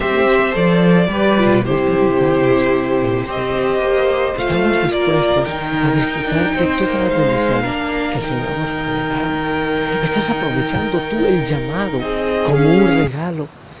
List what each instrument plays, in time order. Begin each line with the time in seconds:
0.00 cello C4, viola G4, violin C5 E5
0.52 cello F3, viola A4, violin D5
1.07 cello G3, viola G4, violin B4
1.37 viola F4
1.64 cello C3, viola E4, violin G4 C5
3.24 cello C4, viola G4, violin C5 D#5
3.78 cello A#3
4.36 cello A3, viola F4, violin F5
4.89 cello A#3, violin A#4 D5
5.44 cello D#3, viola D#4, violin G5
5.98 cello D#4
6.25 cello D4
6.55 cello C4, violin C5
6.83 cello A#3
7.10 cello G#3, violin F5
7.62 cello A#3, viola D4, violin A#4
8.19 cello D#3, viola D#4, violin G5
11.98 cello C4, violin G#4 D#5
12.51 cello C#4, viola C#4, violin F5